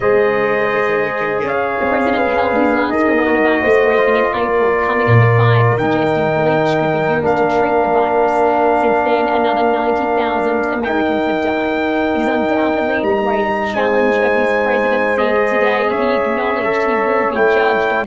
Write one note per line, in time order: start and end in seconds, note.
0.00 1.42 G#3
0.00 3.25 G#4
0.00 1.44 C5
0.00 1.42 D#5
1.42 1.78 C#4
1.42 2.16 C#5
1.42 2.89 F5
1.81 2.17 C4
2.16 2.53 C#4
2.16 2.88 B4
2.53 2.88 D4
2.88 3.60 D#4
2.88 3.60 A#4
2.88 4.33 D#5
3.25 3.97 F#4
3.60 4.33 A3
3.60 4.33 C5
3.97 5.78 F4
4.33 5.05 A#3
4.33 13.74 A#4
4.33 5.77 D5
5.06 5.76 A#2
5.76 7.21 D#3
5.76 7.20 D#4
5.76 7.22 G5
7.20 10.85 A#3
7.20 10.81 D4
7.20 10.83 F5
10.83 13.02 D#4
10.83 15.17 D#4
10.83 13.00 G5
13.02 13.73 G3
13.02 13.74 A#5
13.73 15.90 G#3
13.73 15.89 C5
13.73 15.17 G#5
15.17 16.62 G#4
15.17 15.89 D#5
15.89 17.34 C#4
15.89 18.04 C#5
15.89 17.34 E5
16.63 17.34 A4
17.34 18.04 A3
17.34 18.04 E4
17.34 18.04 G5